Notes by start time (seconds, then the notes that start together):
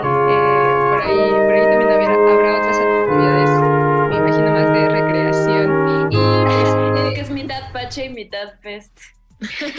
0.00 C#3 F4 G#4 C#5
1.03 G3 D#4 A#4 D#5
2.05 G#3 G#4 C5
3.06 D3 F4 B4
3.61 A#4
4.11 D#3 D#4
5.11 G4
5.64 C#4
6.10 G#2 C4 D#4 G#4